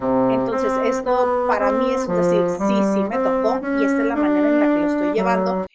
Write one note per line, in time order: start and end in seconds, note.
0.00 0.51 C3
0.51 1.03 C4
1.05 1.57 B3
1.58 2.07 C4
2.07 2.58 F3
2.58 3.10 G3
3.10 3.61 C4
3.61 4.13 C#4
4.14 5.17 D4
5.17 5.67 F#3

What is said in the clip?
Entonces, esto para mí es un decir, sí, sí, me tocó y esta es la manera en la que lo estoy llevando.